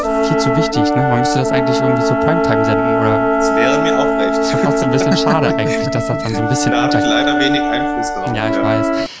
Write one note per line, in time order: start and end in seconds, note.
0.00 0.71 A3
0.00 0.72 C#4
0.00 9.06 A4
0.00 0.72 E5
0.71 1.40 D4
0.71 1.41 D4
0.71 1.41 F#5
1.40 6.28 A3
1.40 6.30 C#4
1.40 6.29 E5
6.31 8.40 D4
6.31 8.36 D4
6.31 8.38 F#5
8.36 9.06 C#4
8.36 9.06 E5
8.42 9.06 E4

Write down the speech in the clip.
viel zu wichtig. Ne? Man müsste das eigentlich irgendwie so Primetime senden oder. Es wäre mir auch recht. Fast ein bisschen schade eigentlich, dass das dann so ein bisschen. Da habe ich leider wenig Einfluss drauf. Ja, ich ja. weiß.